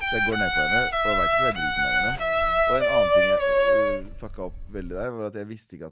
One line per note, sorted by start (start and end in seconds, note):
0.00 0.31 G5
0.32 0.92 F#5
0.92 1.54 E5
1.55 2.17 F#5
2.19 2.79 E5
2.79 3.39 D5
3.39 4.01 C#5